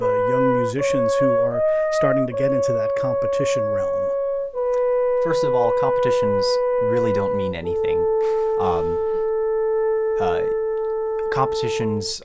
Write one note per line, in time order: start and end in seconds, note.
0.00 0.74 B4
0.77 1.51 C#5
1.51 2.27 D#5
2.30 4.53 C#5
4.53 7.57 B4
7.62 12.17 A4